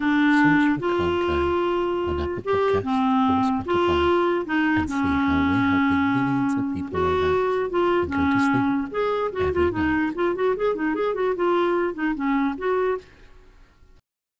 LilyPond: \new Staff \with { instrumentName = "clarinet" } { \time 4/4 \tempo 4 = 148 d'2 f'2~ | f'2 g'4 c'4~ | c'4 f'2 dis'4 | cis'1~ |
cis'4 fis'2 f'4 | cis'2 gis'4 fis'8 f'8 | dis'4 f'8 fis'8 gis'8 dis'8 gis'8 fis'8 | f'4. dis'8 cis'4 fis'4 | }